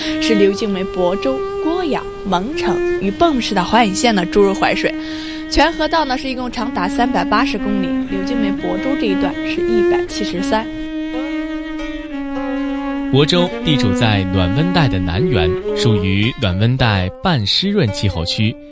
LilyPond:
\new Staff \with { instrumentName = "viola" } { \time 4/4 \tempo 4 = 119 dis'4 g'2.~ | g'4 f'4 dis'2~ | dis'1~ | dis'4 cis'2 c'4 |
cis'4 dis'4 cis'8 dis'8 f'4 | dis'8 cis'8 dis'2. | cis'2~ cis'8 b16 ais16 b4 | cis'2 fis4 gis4 | }